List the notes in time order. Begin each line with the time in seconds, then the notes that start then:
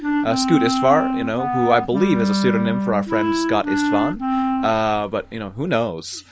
0.00 D4
0.25 C4
1.34 B3
1.89 G3
3.06 E4
3.61 D4
4.16 C4